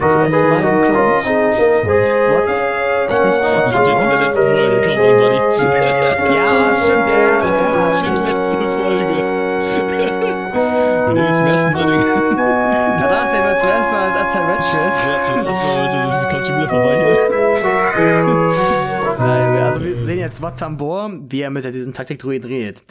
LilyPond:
<<
  \new Staff \with { instrumentName = "trumpet" } { \time 4/4 \tempo 4 = 97 dis''1 | f''4 fis''4 f''4 dis''4~ | dis''4 f''2. | gis''4 fis''2.~ |
fis''2 gis''4 fis''4 | gis''1~ | gis''4 ais''8 gis''8 fis''4 dis''4 | e''4 dis''8 cis''4. b'4 | }
  \new Staff \with { instrumentName = "horn" } { \time 4/4 ais'8 b'8 ais'4 gis'8 ais'8 c''4 | cis''1 | c''4 cis''4 gis'4 ais'4 | b'4 ais'2.~ |
ais'4 b'2 ais'4 | dis''4 cis''2.~ | cis''2. b'4~ | b'8 ais'8 b'4. ais'8 fis'4 | }
  \new Staff \with { instrumentName = "trombone" } { \time 4/4 fis'8 gis'8 fis'8 f'8 dis'4 gis'4~ | gis'4 cis'8 dis'8 f'8 cis'8 ais'4 | gis'2 cis'2~ | cis'1~ |
cis'4 dis'4 e'4 fis'4~ | fis'2 f'2~ | f'4 fis'2. | e'8 fis'8 gis'4 fis'8. e'16 dis'4 | }
  \new Staff \with { instrumentName = "tuba" } { \time 4/4 dis4 dis'8 cis'8 c'8 ais8 gis4 | cis'4 ais4 gis4 g4 | gis4 cis4 cis'8 c'8 ais8 gis8 | fis8 f8 fis2.~ |
fis4 b4 e4 dis'4 | b4 cis'2.~ | cis'4 fis2 b8 a8 | gis8 fis8 e4 fis4 b,4 | }
>>